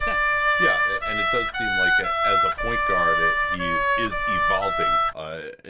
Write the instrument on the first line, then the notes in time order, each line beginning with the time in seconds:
oboe
0.00 D5
1.00 E5
1.53 F#5
2.03 E5
2.57 D5
3.58 C#5
4.10 D5
4.60 E5